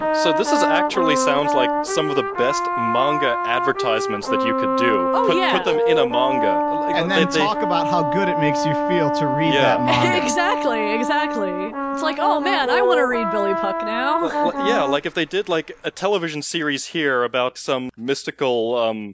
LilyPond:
\new Staff \with { instrumentName = "trombone" } { \time 4/4 \tempo 4 = 128 dis'4 d'4 c'4 d'4 | g'4 f'2. | g'4 c'2. | ais4 d'2 cis'4 |
d'1~ | d'1~ | d'4 cis'4 d'8 cis'8 b4 | e'2~ e'8 d'8 cis'4 | }